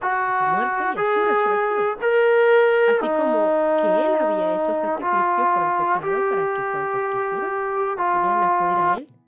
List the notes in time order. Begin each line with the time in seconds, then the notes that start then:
0.02 F#4
0.96 G#4
2.01 A#4
3.00 D#4
5.00 F4
6.01 G4
7.97 F4